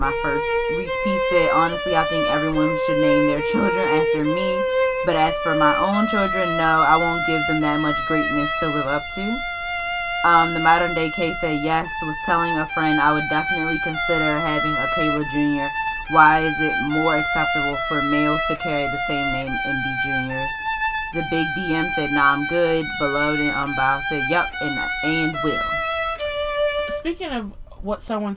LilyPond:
\new Staff \with { instrumentName = "violin" } { \time 4/4 \tempo 4 = 71 ais'4 c''4 d''4 c''4 | ais'4 c''4 d''4 e''4 | f''4 e''4. f''4.~ | f''2 a''4 g''4~ |
g''8 f''8 e''4 a''4 g''4 | f''4 e''4 f''4 g''4 | a''4 g''2 fis''4 | g''4 fis''4 e''4 d''4 | }